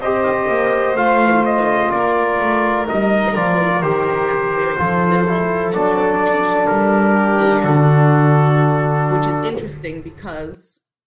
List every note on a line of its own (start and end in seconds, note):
0.00 0.48 C4
0.00 0.96 G4
0.00 1.91 C5
0.00 0.96 D#5
0.48 0.95 A#3
0.95 1.90 A3
0.95 2.86 F4
0.95 1.44 F5
1.45 1.90 D#5
1.90 2.39 A#3
1.90 4.78 A#4
1.90 2.86 D5
2.40 2.87 A3
2.86 3.35 G3
2.86 3.33 D#4
2.86 3.35 D#5
3.35 3.82 F3
3.35 3.82 F4
3.35 3.82 D5
3.82 4.77 D#3
3.82 4.76 G4
3.82 5.72 C5
4.76 5.72 F3
4.76 5.24 F4
4.76 7.13 A4
5.26 5.74 E4
5.72 6.67 F#3
5.72 9.55 D4
5.72 6.66 D5
6.66 7.63 G3
6.66 7.61 A#4
7.13 7.61 G4
7.63 9.54 D3
7.63 9.53 F#4
7.63 9.54 A4